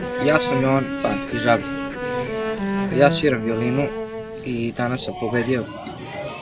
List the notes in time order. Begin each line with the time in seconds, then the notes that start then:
0.00 B3
0.65 C#4
1.30 D4
1.60 C#4
1.94 B3
2.26 A3
2.57 G3
2.91 E3
3.21 A3